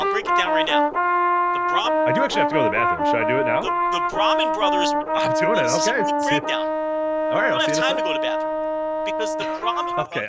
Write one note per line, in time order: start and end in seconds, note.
0.00 0.22 G4
0.26 0.45 F4
0.45 0.68 D#4
0.68 0.91 D4
0.94 1.84 F4
1.84 2.30 D#4
2.32 2.51 D4
2.51 2.74 D#4
2.75 2.98 F4
2.98 3.18 D4
3.18 3.64 D#4
3.66 4.12 F4
4.14 4.60 D#4
4.60 5.05 D4
5.07 5.96 D#4
5.96 6.42 D4
6.44 9.61 D#4
9.61 10.06 F4